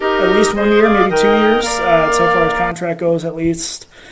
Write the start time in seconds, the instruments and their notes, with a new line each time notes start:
0.00 bassoon D#4, clarinet G4, oboe A#4, flute D#5
0.54 bassoon G#3, clarinet G#4, oboe C5
0.82 oboe D5, flute F5
1.07 bassoon D#3, clarinet A#4, oboe D#5, flute G5
1.62 bassoon A#3, oboe D5, flute F5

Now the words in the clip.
at least one year, maybe two years. Uh, so far as contract goes, at least.